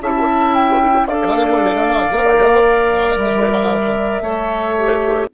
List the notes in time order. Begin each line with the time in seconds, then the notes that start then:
0.00 C#4 E4 E5 A5
0.54 G5
1.08 D4 A4 D5 F5
2.11 A#3 A#4
3.16 G3 E5
4.20 A3 A4 C#5
4.77 G4